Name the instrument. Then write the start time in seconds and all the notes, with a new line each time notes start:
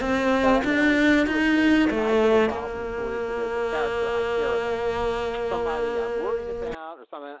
cello
0.00 C4
0.64 D4
1.26 D#4
1.90 A3
2.49 A#3